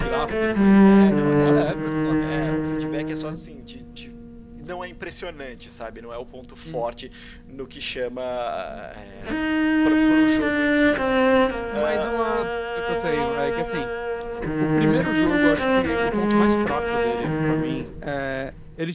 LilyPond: \new Staff \with { instrumentName = "cello" } { \time 4/4 \tempo 4 = 108 ais8 a8 g4 d4 dis4~ | dis2 ais2~ | ais1~ | ais1~ |
ais8. dis'2 d'4 c'16~ | c'8. ais2.~ ais16~ | ais2 dis4 dis'8 d'8 | c'8 ais8 gis4 ais4 dis4 | }